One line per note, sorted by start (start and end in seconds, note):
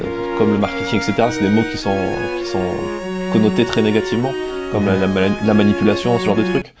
0.00 1.21 A#3
0.00 1.20 C#4
0.00 0.60 F4
0.00 0.61 A#4
0.60 1.80 A#4
0.60 1.19 F5
1.19 1.80 D#4
1.19 1.83 D#4
1.19 1.79 F#5
1.81 2.13 C#4
1.81 3.01 F4
1.81 4.22 C#5
1.81 2.41 G#5
2.13 2.41 B3
2.41 2.71 A#3
2.41 4.80 A#5
2.73 3.02 G#3
3.01 3.61 F#3
3.01 5.41 F#4
3.61 3.90 F#4
3.90 4.20 F4
4.21 4.49 D#4
4.21 5.43 D#5
4.49 4.79 C#4
4.80 5.08 B3
4.80 6.00 G#5
5.08 5.38 G#3
5.40 6.00 C#4
5.40 6.04 F4
5.40 6.62 C#5
6.02 6.62 F#3
6.02 6.32 F#4
6.02 6.32 A#5
6.32 6.62 F4
6.32 6.62 G#5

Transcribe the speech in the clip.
comme le marketing, etc. C'est des mots qui sont, qui sont connotés très négativement, comme mhm. la, manipulation, ce genre de trucs.